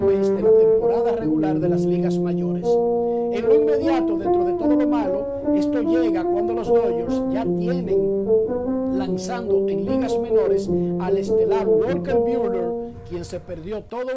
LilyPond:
\new Staff \with { instrumentName = "tuba" } { \time 4/4 \tempo 4 = 149 g4 a4 ais4 dis4 | f2~ f8 ais4.~ | ais8 a4 e'4 f'4 d'8~ | d'8 cis'4 d'4 e'4 f'8~ |
f'8 ais4 c'4 f4 g8~ | g8 a8 b8 c'4 fis4 g8~ | g8 c'8 ais8 a8 g8 f4 g8 | a8 g8 a8 f8 ais2 | }